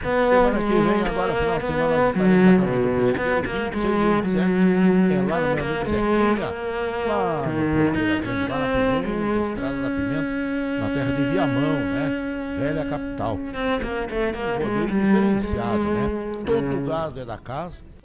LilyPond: \new Staff \with { instrumentName = "cello" } { \time 4/4 \tempo 4 = 113 b4 gis4 ais4 b4 | fis4 b,4 b8 ais8 gis4 | fis2 b8 ais8 gis4 | ais2 dis4 dis'8 cis'8 |
c'4 gis4 cis'2~ | cis'1~ | cis'4. c'8 ais8 a8 ais8 gis8 | g4 gis2 cis4 | }